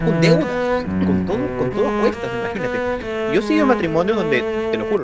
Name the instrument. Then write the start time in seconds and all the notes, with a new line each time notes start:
cello
0.00 E3
0.41 B3
0.85 F#2
1.29 B2
1.71 G#3
2.13 A#3
2.57 B3
3.01 A3
3.39 G#3
3.85 A3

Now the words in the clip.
con deudas, o sea, con todo, con todo a cuestas, imagínate. Yo he sido matrimonios donde, te lo juro,